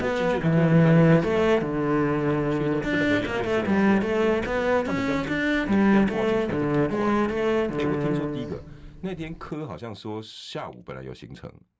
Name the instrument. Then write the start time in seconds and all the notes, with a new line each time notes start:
cello
0.00 B3
0.42 E3
1.23 A3
1.61 D3
2.83 D4
3.25 A#3
3.44 A3
3.66 G3
4.02 A3
4.45 B3
4.86 C#4
5.27 D4
5.67 G3
6.08 A3
6.51 D3
6.89 G#3
7.29 A3
7.69 D3